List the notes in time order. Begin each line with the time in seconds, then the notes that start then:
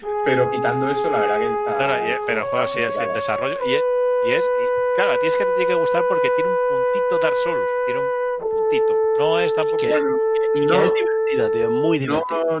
0.02 G#4
2.41 C#5
3.59 B4
8.41 A4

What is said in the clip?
Pero quitando eso, la verdad que está. Pero el juego sí es el desarrollo y es, y es y, claro, a ti es que te tiene que gustar porque tiene un puntito Dark Souls, tiene un, un puntito. No es tampoco. que- Bueno, Y que no, es divertido, tío. Muy divertido.